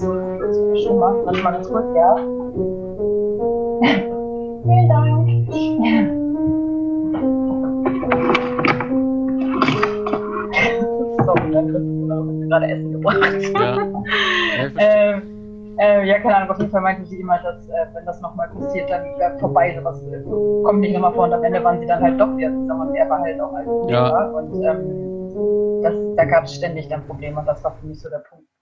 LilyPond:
\new Staff \with { instrumentName = "tuba" } { \time 4/4 \tempo 4 = 71 fis8 gis8 ais8 fis8 b4 fis8 gis8 | ais4. ais,4 dis'8 d'8 dis'8~ | dis'8 c'4 b4 c'4 gis8~ | gis8 ais4 dis2 g8~ |
g8 gis2.~ gis8~ | gis2 cis'4 cis4 | gis4 ais4 c'4 cis'4 | ais4 fis4 gis4 cis4 | }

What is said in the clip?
so eine Situation schon mal, warte mal ganz kurz, ja. Vielen Dank. Sorry, meine Mitbewohnerin hat mir gerade Essen gebracht. Ja, ja, ähm, äh, ja, keine Ahnung, auf jeden Fall meinte sie immer, dass äh, wenn das nochmal passiert, dann wäre vorbei, sowas äh, kommt nicht nochmal vor und am Ende waren sie dann halt doch wieder zusammen und er war halt auch Alkoholiker ja. und ähm, das, da gab es ständig dann Probleme und das war für mich so der Punkt.